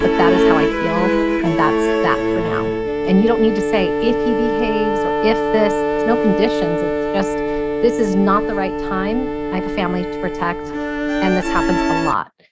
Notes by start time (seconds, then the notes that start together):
0.00 A3 C#4 E4 A4
0.68 G#3 E4 B4
1.41 A3 A4 C#5
2.16 A2
2.84 D3 D4 F#5
10.73 D4
11.07 G5
11.42 C#4 E4 A5